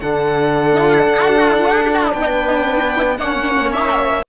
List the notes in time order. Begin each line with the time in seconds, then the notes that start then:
0.00 D3 D4 A4 F#5
1.07 D4
2.13 B3 B4 G5
3.17 A#3 C#4 C#5 F#5
3.72 E5